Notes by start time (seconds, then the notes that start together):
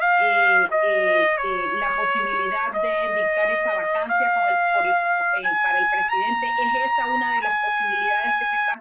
0.00 F5
0.70 D#5
1.37 C#5
2.73 D#5
4.08 F5
5.42 G#5
6.09 A#5
7.41 G#5